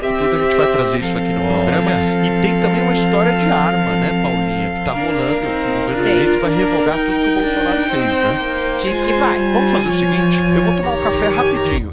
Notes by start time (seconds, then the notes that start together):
0.00 C4 G4 E5
1.00 F3 A4 F5
4.91 A#3 D4 A#4
5.43 C4 D#4
5.91 D4 F4
6.41 A#3 D4
6.89 D#4 G5
7.41 D4
7.87 C4 C5
8.37 A#3
8.86 G#3 F4 G#5
9.36 G3
9.85 F3 C#5
10.82 D#3 G4 A#5
11.33 G#5
11.55 A#5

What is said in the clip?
tá com tudo. A gente vai trazer isso aqui no Olha. programa. E tem também uma história de arma, né, Paulinha? Que tá rolando, que o governo Tem. eleito vai revogar tudo que o Bolsonaro fez, né? Diz que vai. Vamos fazer o seguinte, eu vou tomar um café rapidinho.